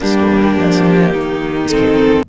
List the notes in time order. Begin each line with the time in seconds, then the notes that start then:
0.00 G3 A#3 D4 G4
0.57 F3
1.12 D#3 D#4
1.69 C4 A4